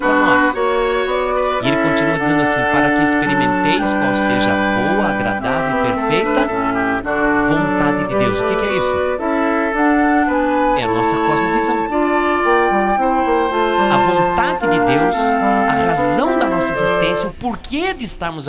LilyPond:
<<
  \new Staff \with { instrumentName = "flute" } { \time 4/4 \tempo 4 = 111 b'4 cis''4 d''4 e''4 | fis''2 a''4 g''4~ | g''2 e''2~ | e''4 d''2.~ |
d''4 e''4 fis''4 gis''4 | a''2. g''4~ | g''4 a''2 f''4~ | f''2 e''4 d''4 | }
  \new Staff \with { instrumentName = "oboe" } { \time 4/4 fis'4 cis''4. b'8 a'4~ | a'2. b'4~ | b'2 g'4 a'8 b'8 | a'8 g'8 fis'4 a'4 b'4~ |
b'4 a'2 b'4 | cis''2 d''2 | c''2. f'8 g'8 | a'2 g'8 c''4. | }
  \new Staff \with { instrumentName = "clarinet" } { \time 4/4 d'4 fis'2 e'4 | d'1~ | d'2 c'4. d'8 | cis'4 d'2 g'4 |
fis'4 e'4 d'2 | e'2 f'2 | e'4 f'2 d'4 | c'4. d'8 e'4 a'4 | }
  \new Staff \with { instrumentName = "bassoon" } { \time 4/4 b4 ais4 b4 cis'4 | d'2 fis4 g4~ | g2 c'8 b8 a4 | a,4 d4 fis4 g8 a8 |
b4 cis'4 d'4 b4 | a2 d'4 ais8 g8 | c'8 ais8 a8 g8 f4 ais4 | a8 g8 a8 b8 c'4 f4 | }
>>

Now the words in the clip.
para nós. E ele continua dizendo assim: para que experimenteis qual seja a boa, agradável e perfeita vontade de Deus. O que, que é isso? É a nossa cosmovisão. A vontade de Deus, a razão da nossa existência, o porquê de estarmos